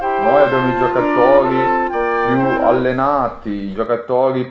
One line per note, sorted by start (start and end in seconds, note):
0.00 0.48 E4
0.00 0.47 G4
0.00 0.94 C5
0.00 0.48 G5
0.48 0.95 F4
0.48 2.39 F4
0.48 0.95 A5
0.94 1.42 D4
0.94 1.41 D5
0.94 1.42 A#5
1.42 1.89 C4
1.42 1.89 A4
1.42 1.88 A5
1.88 2.39 A#3
1.88 2.38 D5
1.88 2.83 G5
2.38 2.86 C4
2.38 2.86 E4
2.38 2.59 C5
2.59 2.83 A#4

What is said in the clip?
noi abbiamo i giocatori più allenati, i giocatori